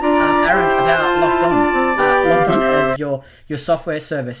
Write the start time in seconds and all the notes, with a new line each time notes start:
0.00 D4 F4 D5 A#5
0.48 E4 G4 C5 G5
0.97 F4 A5
1.26 E4
1.49 D4 D5
1.73 C4
1.95 B3 G4 G5
2.24 F5
2.47 C4 C5 E5